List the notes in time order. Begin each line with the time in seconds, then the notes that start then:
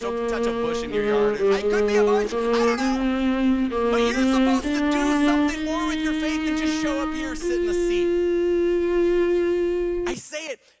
0.01 A#3
0.90 G#3
1.38 G3
1.59 G#3
2.31 A#3
2.78 C4
3.70 A#3
4.13 C4
4.63 D4
5.53 D#4
7.41 F4